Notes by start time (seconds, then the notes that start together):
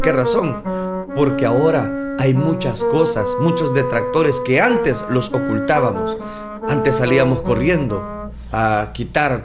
0.00 C4
0.22 A#3
0.39 G#3
0.64 F#3
1.06 C#4
2.33 F#3
2.78 A#3
3.15 B3
4.67 A#3
4.88 G#3
5.29 C#4
5.72 B3
5.93 A3
6.18 G#3
6.60 A3
7.03 E3
7.42 F#3
7.87 G#3